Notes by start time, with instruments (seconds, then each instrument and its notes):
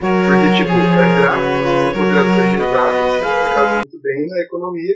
0.01 cello F#3, saxophone F#4, violin A#4, clarinet C#5
0.62 cello F3, saxophone G#4, violin G#4
0.97 violin A#4
1.29 cello C#3, saxophone F#4, violin B4
1.60 saxophone F4
1.93 cello F#3, saxophone F#4, violin A#4
2.58 cello B3, violin B4, clarinet D#5
3.21 cello A#3, saxophone G#4, clarinet F5
3.54 cello G#3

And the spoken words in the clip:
porque, tipo, é, gráficos que são considerados coisas exatas são explicados muito bem na economia,